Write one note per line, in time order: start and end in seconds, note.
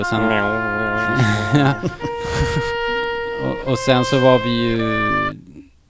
0.00 1.96 F4
1.99 3.65 A#4
3.65 4.77 C5
4.78 5.32 D5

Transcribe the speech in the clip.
Och sen, Ja. och, och sen så var vi ju